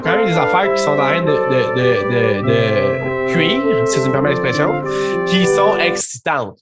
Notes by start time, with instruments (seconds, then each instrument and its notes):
0.00 tuba A3, trombone C4, horn A4, trumpet F5
0.30 trombone D4, horn B4
0.61 tuba G3, trombone E4, horn C5, trumpet E5
0.94 trombone C4
1.20 tuba F#3, trombone A4, trumpet D5
1.78 tuba G3, trombone G4, horn B4
2.42 tuba C3, horn C5, trumpet E5
3.01 tuba C4, trombone C4, horn G4
3.33 tuba B3
3.61 tuba A3, horn A4
3.91 tuba G3
4.23 tuba F3, trumpet D5
4.51 tuba D3, horn F4
4.66 trumpet F5
4.82 tuba G3, horn G4, trumpet D5
5.11 tuba F3
5.39 tuba G3, trombone B3
5.71 horn F4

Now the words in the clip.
quand même des affaires qui sont en train de, de, de, de, cuire, si tu me permets l'expression, qui sont excitantes,